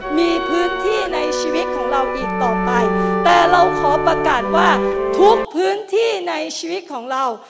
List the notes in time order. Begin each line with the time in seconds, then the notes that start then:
0.00 A#3 F#4 C#5 F#5
1.08 B3 B4 D5
2.19 F#3 A4
2.74 G4
3.27 D3 F#4 A4
4.37 G3 G4 B4
4.93 A3 C5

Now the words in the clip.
มีพื้นที่ในชีวิตของเราอีกต่อไปแต่เราขอประกาศว่าทุกพื้นที่ในชีวิตของเรา